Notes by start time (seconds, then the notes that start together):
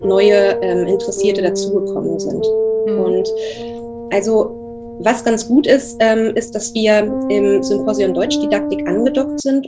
0.01 A#3
1.15 G3
2.37 A3
3.53 A#3
7.05 C4
8.24 D4